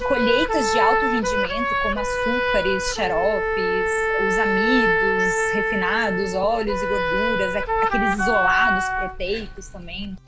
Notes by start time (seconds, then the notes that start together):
0.00 B4
0.48 A4
1.22 B4
1.49 C#5
1.95 B4
2.95 A4
6.67 B4
7.67 A4
7.90 G4
8.18 F#4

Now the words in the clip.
colheitas de alto rendimento, como açúcares, xaropes, os amidos refinados, óleos e gorduras, aqueles isolados proteicos também.